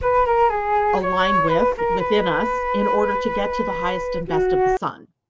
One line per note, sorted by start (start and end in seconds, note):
0.01 0.25 B4
0.25 0.49 A#4
0.49 0.99 G#4
1.02 1.48 C#5
1.48 1.73 B4
1.77 1.99 A#4
1.99 4.24 B4
4.27 4.77 F#4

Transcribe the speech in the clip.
align with within us in order to get to the highest and best of the sun.